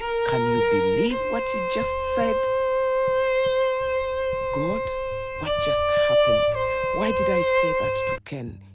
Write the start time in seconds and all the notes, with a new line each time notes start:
0.00 A#4
1.10 C5
5.45 D5
6.54 C5